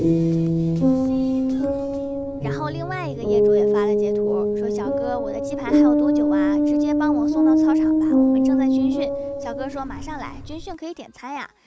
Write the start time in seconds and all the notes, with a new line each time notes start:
0.00 E3
0.80 C4
1.60 C#4
2.41 C#3
3.23 G#3
4.84 C#4
5.70 D4
7.30 D#4
8.10 C4
8.91 C#4